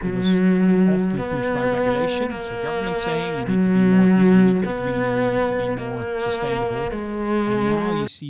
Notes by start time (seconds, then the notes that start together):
0.02 F#3
1.17 B3
2.30 A#3
3.47 F#3
4.65 B3
5.77 A#3
6.91 G#3